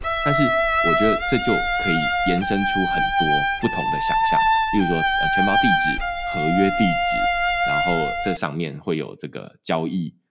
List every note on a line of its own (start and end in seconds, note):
0.03 1.20 E5
1.20 2.40 F5
2.41 3.61 G5
3.62 4.79 A5
4.79 5.99 G5
6.00 8.37 F5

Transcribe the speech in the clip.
但是，我觉得这就可以延伸出很多不同的想象，例如说，呃，钱包地址、合约地址。然后这上面会有这个交易。